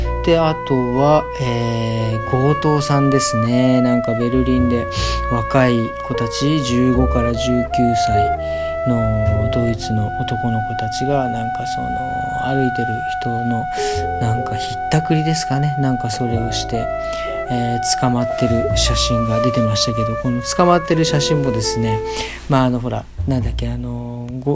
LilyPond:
\new Staff \with { instrumentName = "flute" } { \time 4/4 \tempo 4 = 86 b'2. cis''4 | d''4 e''4 cis''2~ | cis''2 d''8 e''8 f''4 | e''2 fis''2~ |
fis''1~ | fis''1 | e''4 fis''4 e''4 d''4~ | d''4 cis''4 b'4 a'4 | }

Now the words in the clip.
であとは、えー、強盗さんですねなんかベルリンで 若い子たち15から19歳 のドイツの男の子たちがなんかその歩いてる人のなんかひったくりですかね。なんかそれをして、えー、捕まってる写真が出てましたけどこの捕まってる写真もですねまああのほらなんだっけあの